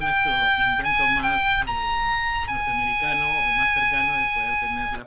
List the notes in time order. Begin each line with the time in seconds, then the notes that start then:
0.00 G5
0.83 G#5
1.22 G5
1.67 A#5
2.47 G#5